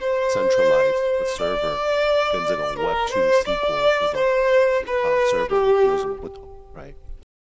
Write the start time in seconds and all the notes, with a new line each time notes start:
0.00 C5
1.38 D5
2.76 A#4
3.10 C5
3.45 D5
4.14 C5
4.86 B4
5.48 G4